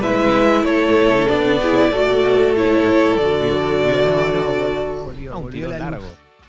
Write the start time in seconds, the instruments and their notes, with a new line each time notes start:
0.00 cello G#3, viola E4, violin B4 E5
0.63 cello A3, violin A4 C#5
1.27 cello B3, viola D4, violin D5
1.61 viola E4, violin G#4
1.90 cello A3, viola F#4, violin A4
2.56 viola E4, violin C#5
3.16 cello D3, viola F#4, violin D5